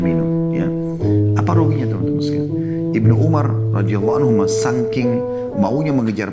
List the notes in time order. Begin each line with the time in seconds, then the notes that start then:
0.00 E3
1.00 G#2
1.51 A2
1.99 D3
2.48 E3
3.01 A2
4.00 A3
5.01 B3
5.51 C#4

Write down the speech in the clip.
minum ya apa ruginya teman-teman sekalian Ibnu Umar radhiyallahu anhu saking maunya mengejar